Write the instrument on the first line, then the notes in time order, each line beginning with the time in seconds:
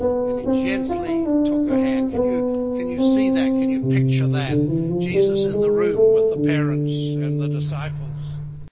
tuba
0.00 B3
0.45 C4
0.89 F4
1.06 E4
1.25 D4
1.69 C4
2.13 B3
2.97 C4
3.82 C3
4.49 D3
4.68 E3
4.88 F3
5.13 G3
5.52 G#3
5.95 A3
6.35 D3